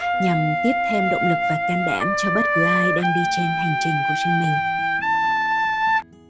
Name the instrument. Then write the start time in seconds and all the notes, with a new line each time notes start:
trumpet
0.00 F5
2.00 D5
3.01 G5
5.01 A5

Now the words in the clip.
nhằm tiếp thêm động lực và can đảm cho bất cứ ai đang đi trên hành trình của riêng mình.